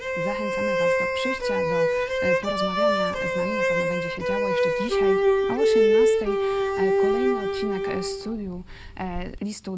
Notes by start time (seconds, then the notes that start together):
0.00 C5
1.40 B4
2.08 C5
2.44 D5
3.14 C5
4.20 B4
4.89 G4
5.56 A4
6.24 G4